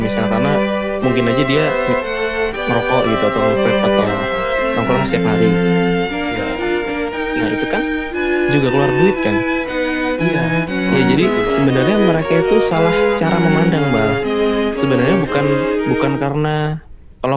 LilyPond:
<<
  \new Staff \with { instrumentName = "violin" } { \time 4/4 \tempo 4 = 118 d''2 e''2 | fis''4 g''4 e''4 d''4 | e''2 f''2~ | f''2 g''2 |
gis''4 a''4 gis''4 fis''4 | gis''4 fis''4 e''4 dis''4 | cis''8 dis''8 f''4 fis''4 f''4 | dis''4 cis''4 c''4 ais'4 | }
  \new Staff \with { instrumentName = "violin" } { \time 4/4 b'2 c''2~ | c''4 d''4. c''4 b'8 | c''4. ais'8 a'2 | ais'1 |
b'1~ | b'4. ais'8 gis'4 fis'8 gis'8 | ais'4 b'4 ais'4 gis'4~ | gis'4. g'8 gis'2 | }
  \new Staff \with { instrumentName = "viola" } { \time 4/4 g'1 | a'4 g'2.~ | g'4 c'2. | d'8 dis'8 f'8 d'8 dis'2 |
f'4 fis'4 e'4 dis'4 | e'8 dis'8 cis'4 b8 cis'8 dis'8 e'8 | fis'4 gis'4 cis'2 | c'4 cis'4 dis'2 | }
  \new Staff \with { instrumentName = "cello" } { \time 4/4 g2 c'4 b4 | a4 b4 c'4 g4 | c'8 ais8 a8 g8 f2 | ais8 c'8 d'8 ais8 dis'2 |
d'4 dis'4 e'4 b4 | e4 fis4 gis8 ais8 b4 | ais4 gis4 fis4 cis4 | gis4 ais4 c'8 cis'8 dis'4 | }
>>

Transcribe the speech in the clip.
misalnya karena mungkin aja dia ngerokok gitu atau nge-vape atau Ya, nongkrong setiap hari. ya. Nah, itu kan juga keluar duit kan? Iya. Iya, jadi sebenarnya mereka itu salah cara memandang, Bal. Sebenarnya Hmm. bukan bukan karena kalau